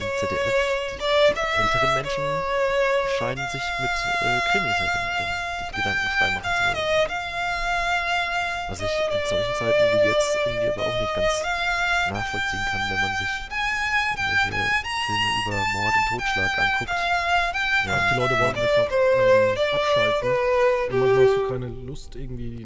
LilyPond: \new Staff \with { instrumentName = "violin" } { \time 4/4 \tempo 4 = 89 cis''4. d''8 e''4 cis''4~ | cis''4 f''2.~ | f''8 g''4 f''8 dis''8 f''4.~ | f''4 dis''8 d''2~ d''8 |
dis''4 f''4 g''2 | gis''4 g''8 gis''8 ais''4 a''4 | g''4 f''4 g''8 f''8 e''8 d''8 | c''4 d''4 b'4 g'4 | }